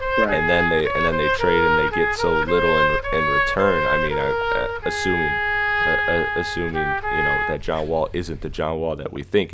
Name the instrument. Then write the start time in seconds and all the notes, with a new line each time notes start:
oboe
0.00 C5
0.27 G#4
0.85 C#5
1.11 C5
1.38 A#4
1.91 G#4
2.17 A#4
2.47 C5
3.03 C#5
3.57 C5
4.10 A#4
4.82 G#4
6.73 G4
7.02 G#4